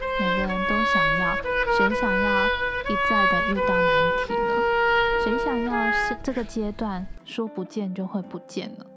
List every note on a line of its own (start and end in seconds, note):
0.00 0.47 C5
0.48 1.42 C#5
1.44 1.65 B4
1.65 1.89 A#4
1.90 2.84 B4
2.84 3.55 C#5
3.55 4.26 B4
4.28 5.70 A#4
5.70 6.17 G#4